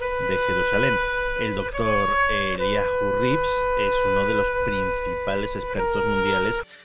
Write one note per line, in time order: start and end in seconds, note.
0.00 1.71 B4
1.73 2.58 C#5
2.58 5.77 B4
5.77 6.62 A#4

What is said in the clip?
de Jerusalén. El doctor Eliahu Rips es uno de los principales expertos mundiales